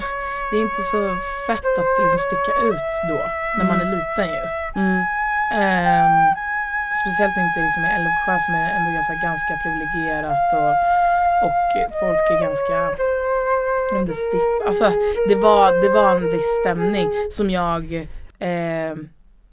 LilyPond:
\new Staff \with { instrumentName = "flute" } { \time 4/4 \tempo 4 = 111 cis''2. c''4 | cis''4 e''2.~ | e''8. gis''2 g''4 gis''16~ | gis''1~ |
gis''2. f''4~ | f''2 dis''4 cis''4 | c''2 ais'4 gis'4 | ais'4 c''4 ais'4 gis'4 | }